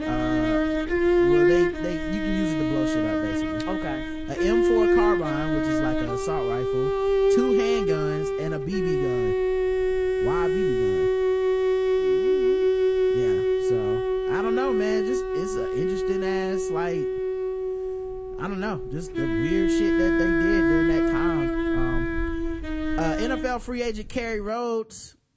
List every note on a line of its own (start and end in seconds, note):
0.00 0.87 D#4
0.88 1.73 F4
1.73 4.34 D#4
4.36 5.23 F4
5.23 6.07 D#4
6.07 8.68 G4
8.71 19.14 F#4
19.14 22.62 E4
22.62 23.49 D#4